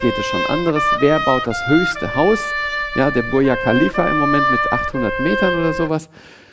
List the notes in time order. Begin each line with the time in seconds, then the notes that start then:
0.00 C5
0.74 D5
0.97 D#5
1.50 F5
1.94 D5
3.43 C5
3.93 D5
4.93 C5